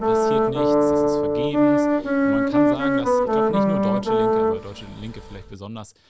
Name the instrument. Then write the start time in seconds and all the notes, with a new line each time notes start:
bassoon
0.00 A3
0.53 D3
1.51 D4
2.03 C#4
2.51 D4
2.77 C#4
3.03 B3
3.26 A3
3.51 G3
4.05 A3